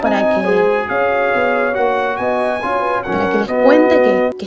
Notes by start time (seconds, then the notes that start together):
0.00 C4 D#4 D#5 G#5
0.43 G#3 G#4 C5
0.88 C#4 C#5 F5
1.34 B3
1.73 A#3 F#4 F#5
2.16 B3 D#5 G#5
2.62 C#4 F4 C#5
2.79 B4
3.03 F#3 C#4 A#4 F#5
3.46 B3 F#4 D#5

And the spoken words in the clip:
para que para que les cuente que, que,